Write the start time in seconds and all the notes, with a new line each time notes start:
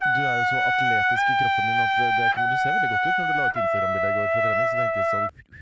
0.00 F#5
1.16 G5
2.36 F#5
3.55 E5